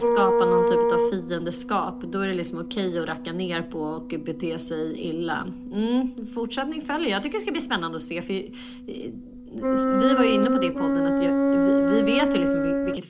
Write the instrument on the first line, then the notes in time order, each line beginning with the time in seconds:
bassoon
0.00 A#3
1.10 B3
9.60 C4
10.73 C#4